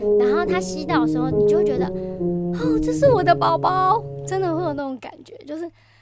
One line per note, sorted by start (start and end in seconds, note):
0.00 0.43 G#3
0.46 0.86 F#3
0.86 1.30 D#3
1.30 1.74 G#3
1.75 2.19 F#3
2.19 2.59 F3
2.59 3.02 D#3
3.03 4.77 C#3